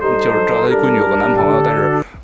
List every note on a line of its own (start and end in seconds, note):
0.00 0.34 G3
0.00 0.69 D#4
0.00 1.03 A4
0.00 0.68 C5
0.34 0.66 F#3
0.66 1.34 G3
0.66 2.02 D4
0.66 1.36 A#4
1.04 1.71 G4
1.36 2.02 D3
1.36 2.02 A4
1.71 2.02 F#4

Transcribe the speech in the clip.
就是知道他闺女有个男朋友，但是